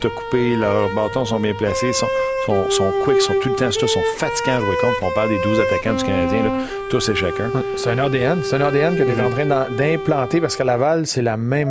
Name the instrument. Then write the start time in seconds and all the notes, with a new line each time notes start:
violin
0.00 A#4
1.66 C5
2.49 G4
3.73 A4
4.19 A#4
4.59 B4
5.02 C5
5.84 C4
6.69 G4